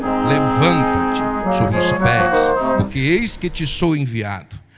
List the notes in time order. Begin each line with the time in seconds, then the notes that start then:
0.00 G#2 C4 D#4 G#4
1.17 G#3
1.43 F#3 A#3
1.70 F3 G#3 G#4 C#5
1.97 F#3 A#3 F#4
2.16 F3
2.29 D#3 C5
2.54 C3 A3 D#4
2.73 G3